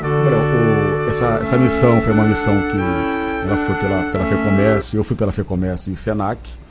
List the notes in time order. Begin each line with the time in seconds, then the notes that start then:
0.00 D3 F#4 A4 D5
1.38 A3 C#4 E5
2.06 D4 F#5
2.77 C#4 E4 G5
3.43 D4 F#5
4.12 A3 C#4 E5
4.51 G4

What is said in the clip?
Olha, o- essa, essa missão foi uma missão que ela foi pela, pela FEComércio, eu fui pela FEComércio e o SENAC,